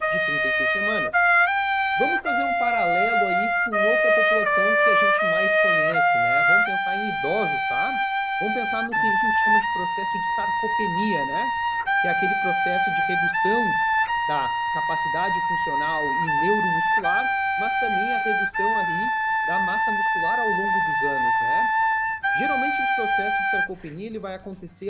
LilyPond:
\new Staff \with { instrumentName = "trumpet" } { \time 4/4 \tempo 4 = 81 dis''4. f''8 g''4 f''4~ | f''4 dis''4 d''4 dis''4 | f''4 g''2. | a''4 ais''2. |
g''2 a''4 ais''4~ | ais''2 a''4 g''4~ | g''4 a''2.~ | a''2 g''2 | }